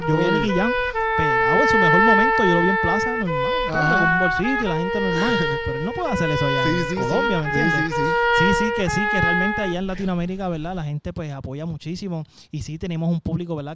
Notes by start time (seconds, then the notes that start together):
0.00 A#4
0.47 B4
0.93 A4
3.26 B4
3.73 F#4
4.42 G#4
4.64 A#4
6.04 B4
6.96 A#4
7.43 G#4
7.90 A#4
8.85 G#4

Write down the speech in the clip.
Yo vi a Oye. Nicky Jam pegado en su mejor momento. Yo lo vi en plaza normal, con un bolsito y la gente normal. Pero él no puede hacer eso allá Sí, en sí, Colombia, sí. ¿me entiendes? Sí, sí, sí. Sí, sí, que sí, que realmente allá en Latinoamérica, ¿verdad? La gente pues apoya muchísimo y sí tenemos un público, ¿verdad?